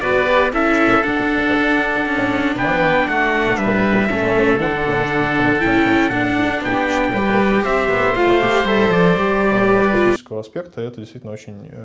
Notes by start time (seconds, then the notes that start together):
0.00 B3 F#4 B4 D5
0.25 G4
0.52 C#4 E4 A4 E5
1.03 D4 F#5
2.06 C#4
2.55 B3 B4 G5
3.08 A3 F#4 F#5
3.57 G3 B4 E5
4.08 A3 C#4 A4
4.60 D3 D4 F#5
5.59 C#4 E4 G5
6.09 D4 F#5
6.60 B3 G4 G5
7.12 G3 G4 B4
7.63 C4 C5 E5
7.89 B3
8.15 A3 F4 F5
8.40 G4
8.64 G3 A4 E5
8.89 F3 D5
9.17 G3 G4
9.67 B4
9.92 F4